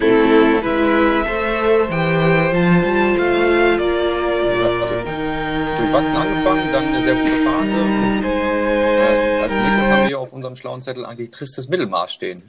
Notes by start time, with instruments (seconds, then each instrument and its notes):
0.00 cello A3, viola C4, violin E4 A4
0.61 cello G#3, viola E4, violin B4 E5
1.25 cello A3, viola A4, violin C5
1.89 cello E3, viola G4, violin G5
2.51 cello F3, viola F4, violin A5
2.83 cello G3
3.17 cello A3, violin F5
3.77 cello A#3, violin A#4 D5
4.43 cello A#2
5.04 cello D#3, viola D#4, violin G5
6.94 cello D#4
7.57 cello G3, violin A#5
8.22 cello G#3, violin C5 G#5
9.47 cello G3, violin A#4 G5
9.79 violin C5